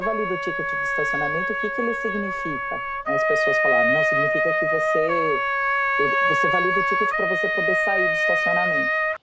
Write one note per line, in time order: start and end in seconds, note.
0.00 3.05 C#5
3.05 5.08 D#5
5.08 7.11 C#5
7.11 9.14 D#5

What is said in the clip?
valida o ticket de estacionamento, o que, que ele significa? Aí as pessoas falaram, não, significa que você, ele, você valida o ticket para você poder sair do estacionamento.